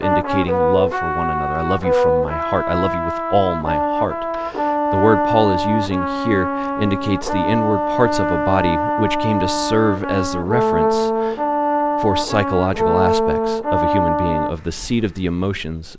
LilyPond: \new Staff \with { instrumentName = "trombone" } { \time 4/4 \tempo 4 = 132 d'8 cis'8 b4 fis'2 | b4 e'2. | d'4 e'4 d'2~ | d'4 cis'2. |
d'1~ | d'2 cis'4 a4~ | a4 d'2 cis'4 | a2 d'2 | }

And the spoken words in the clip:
indicating love for one another. I love you from my heart. I love you with all my heart. The word Paul is using here indicates the inward parts of a body, which came to serve as the reference for psychological aspects of a human being, of the seat of the emotions,